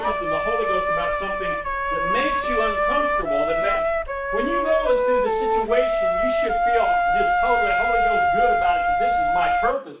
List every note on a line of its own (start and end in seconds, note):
0.02 1.64 D5
1.64 2.41 C#5
2.41 3.22 D5
3.24 4.05 E5
4.07 4.85 C#5
4.85 5.25 B4
5.25 5.65 A4
5.68 6.48 E5
6.48 9.73 F5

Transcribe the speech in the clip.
something in the Holy Ghost about something that makes you uncomfortable, that, ma- when you go into the situation, you should feel just totally Holy Ghost good about it that this is my purpose,